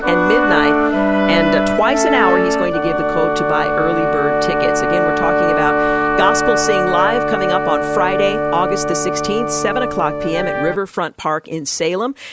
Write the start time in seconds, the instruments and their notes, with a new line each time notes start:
0.00 bassoon B3, clarinet D4, oboe F#4, flute D5
0.47 bassoon A3
0.90 bassoon G3, oboe B4, flute E5
1.79 bassoon A3, clarinet C#4, oboe A4
2.25 flute D5
2.70 bassoon D3, clarinet A3, oboe F#4
10.32 oboe G4